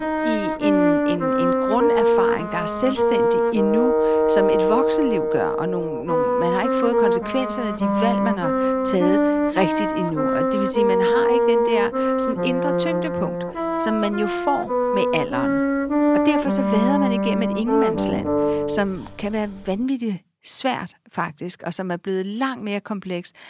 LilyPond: \new Staff \with { instrumentName = "bassoon" } { \time 4/4 \tempo 4 = 102 dis'4 d'4 c'4 ais4 | gis4 ais4 dis2~ | dis2~ dis16 b4 c'8 ais16~ | ais16 gis4 g4 c'4 d'8.~ |
d'16 dis'4 c'4 ais4.~ ais16~ | ais16 c'8. f2 e'4 | f'4 b4 cis'4 d'4 | g2 a8 g,8 d4 | }